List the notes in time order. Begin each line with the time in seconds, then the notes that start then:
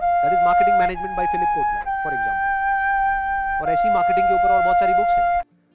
0.00 F5
0.94 G#5
1.84 G5
3.64 F5